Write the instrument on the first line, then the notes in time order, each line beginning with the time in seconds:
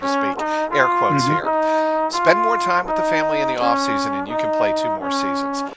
trombone
0.01 C#4
0.39 D#4
0.70 F4
1.44 D#4
2.12 F4
2.87 D#4
3.60 C#4
4.29 D#4
5.00 C#4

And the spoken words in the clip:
to speak, air quotes here. Spend more time with the family in the off season, and you can play two more seasons.